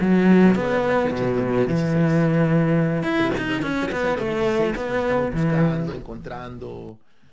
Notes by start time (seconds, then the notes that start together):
0.00 F#3
0.55 B3
1.11 B2
1.67 E3
3.03 E4
3.37 D#4
3.62 C#4
3.91 B3
4.18 A3
4.75 B3
5.33 E3